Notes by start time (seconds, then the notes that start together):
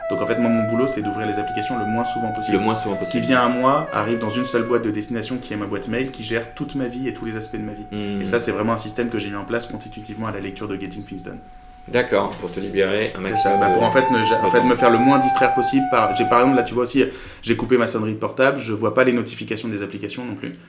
0.00 E5
1.00 F#5
2.89 E5
3.86 C#5
4.82 F#5
13.31 G5
13.78 A5
14.78 G5
15.73 F#5